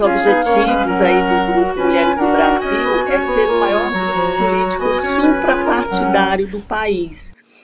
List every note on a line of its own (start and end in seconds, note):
0.00 0.24 C#4
0.00 0.22 F4
0.00 0.45 G#4
0.00 0.87 F5
0.22 0.43 B3
0.22 0.44 D#4
0.43 0.65 A#3
0.43 1.52 C#4
0.43 0.67 C#5
0.65 0.86 G#3
0.65 0.86 B4
0.86 1.75 F#3
0.86 1.73 A#4
0.86 1.74 F#5
1.52 1.94 F#4
1.76 2.17 C#4
1.76 2.16 B4
1.76 2.18 G#5
1.94 2.16 F4
2.16 2.60 D4
2.16 3.48 F#4
2.16 2.59 A#4
2.16 2.59 F#5
2.59 2.83 C#4
2.59 3.04 D#5
2.59 3.89 G#5
2.83 3.05 B3
3.05 3.25 C#4
3.05 4.79 C#5
3.25 3.47 B3
3.47 3.69 A#3
3.47 3.92 F4
3.69 3.91 G#3
3.93 4.14 F#3
3.93 5.42 F#4
3.93 4.77 A#5
4.14 4.36 F3
4.37 4.78 F#3
4.77 5.00 B3
4.77 5.01 D#5
4.77 5.86 G#5
5.02 5.42 C#4
5.02 5.22 C#5
5.22 5.64 B4
5.42 5.86 C#3
5.42 5.86 F4
5.64 6.30 A#4
5.88 6.34 F#3
5.88 6.34 C#4
5.88 6.32 F#5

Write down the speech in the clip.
objetivos aí do grupo Mulheres do Brasil é ser o maior grupo político suprapartidário do país.